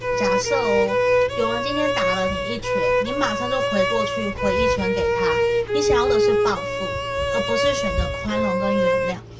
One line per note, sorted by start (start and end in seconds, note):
0.00 0.43 B4
0.44 0.87 A#4
0.87 1.28 B4
1.28 2.59 C#5
2.63 3.04 B4
3.04 4.35 C#5
4.37 4.77 B4
4.77 5.64 A#4
5.67 6.54 G#4
6.54 8.28 C#5
8.29 9.13 C5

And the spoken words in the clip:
假设哦，有人今天打了你一拳，你马上就回过去回一拳给他，你想要的是报复，而不是选择宽容跟原谅。